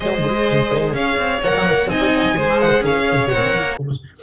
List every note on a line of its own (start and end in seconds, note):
0.00 0.93 G#3
0.00 1.42 G#4
0.00 0.95 C5
0.00 0.94 D#5
0.93 1.17 C#4
0.93 1.90 C#5
0.93 1.41 F5
1.17 1.41 C4
1.41 1.86 A#3
1.41 1.88 A#4
1.41 1.89 F#5
1.86 2.33 C4
1.86 2.35 D#4
1.86 2.36 D#5
1.86 2.60 G#5
2.35 2.80 G#3
2.35 3.29 G#4
2.35 2.83 C5
2.60 2.83 F#5
2.80 3.27 C#4
2.80 3.77 C#5
2.80 3.28 F5
3.28 3.56 C4
3.28 3.77 A#4
3.28 3.75 F#5
3.56 3.77 A#3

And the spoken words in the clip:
tem um grupo de imprensa, se essa notícia foi confirmada por outros veículos.